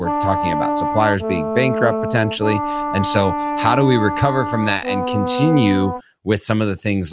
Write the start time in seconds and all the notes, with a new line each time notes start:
0.00 D4
1.16 A3
2.37 D4
4.80 B3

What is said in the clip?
We're talking about suppliers being bankrupt potentially. And so, how do we recover from that and continue with some of the things